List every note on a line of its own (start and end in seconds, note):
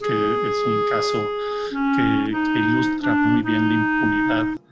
0.00 1.71 G#4
1.71 2.28 C#4
2.30 2.99 D#4
2.99 3.42 D4
3.42 4.56 D#4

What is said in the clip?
que es un caso que ilustra muy bien la impunidad